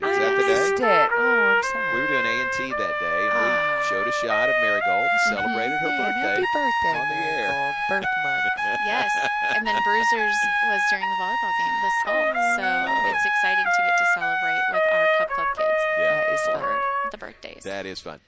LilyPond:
\new Staff \with { instrumentName = "trumpet" } { \time 4/4 \tempo 4 = 112 g'4. a'8 ais'4 c''4~ | c''4 d''2. | dis''4 f''4 fis''2 | ais''4 gis''2 fis''4 |
gis''2 ais''4 gis''4~ | gis''8 ais''2 dis''8 f''8 fis''8 | ais''8 gis''4 f''4 fis''4 dis''8~ | dis''8 cis''8 dis''2 cis''4 | }